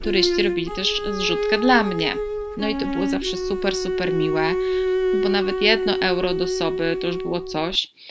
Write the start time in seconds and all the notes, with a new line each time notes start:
0.04 F4
0.66 G#4
2.58 C#4
3.21 F#4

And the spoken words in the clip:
turyści robili też zrzutkę dla mnie. No i to było zawsze super, super miłe, bo nawet jedno euro do soby to już było coś.